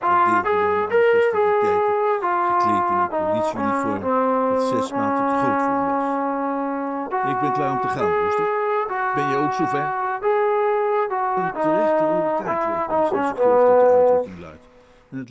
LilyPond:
\new Staff \with { instrumentName = "trombone" } { \time 4/4 \tempo 4 = 135 f'4 gis'4 ais'4 gis'4~ | gis'4 f'2 dis'4 | cis'4 c'2 cis'4~ | cis'1 |
fis'2 gis'2 | fis'2. gis'4~ | gis'4 fis'4 dis'2 | e'4 dis'8 cis'8 b2 | }